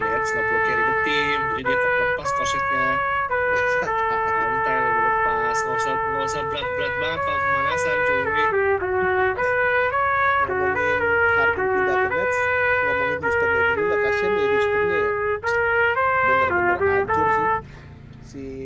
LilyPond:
\new Staff \with { instrumentName = "trumpet" } { \time 4/4 \tempo 4 = 109 a'2. b'4 | cis''2 b'4 a'4~ | a'1 | b'4 cis''4 b'4 a'8 g'8 |
fis'4 b'4 cis''4 fis'8 b'8 | ais'4 fis'4 b'2 | ais'4 gis'2. | ais'4 c''4 f'8 g'8 a'4 | }